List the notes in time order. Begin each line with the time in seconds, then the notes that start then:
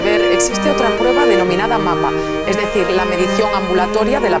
0.00 A#3 F4 A#4 D5
0.50 G3 G4 D#5
0.74 G#3
0.97 A#3 F4 D5
1.45 D#3 G4 D#5
2.43 G#3 G#4 C5
2.67 A#3
2.94 G#3
3.18 G3
3.43 G#3
4.15 F#4 A#4